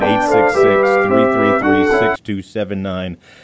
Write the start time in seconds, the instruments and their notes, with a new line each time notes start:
0.00 tuba B3, trombone D4, horn D5, trumpet G5
0.27 tuba A3, horn C5, trumpet F5
0.52 tuba G3, trombone G4, horn B4, trumpet E5
0.83 trumpet F5
1.07 tuba C4, horn C5, trumpet E5
1.35 horn B4
1.61 tuba D4, trombone F#4, horn A4, trumpet F#5
1.91 tuba C#4, trombone E4